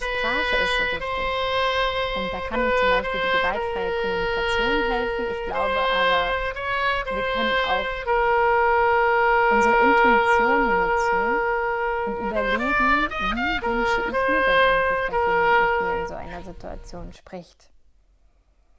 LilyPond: \new Staff \with { instrumentName = "oboe" } { \time 4/4 \tempo 4 = 119 b'2 c''2~ | c''4 b'4 c''4 ais'4~ | ais'2. c''4~ | c''4 cis''4 c''2 |
ais'1~ | ais'1~ | ais'8 c''8 d''4 dis''8 f''8 ais'4 | c''2 ais'2 | }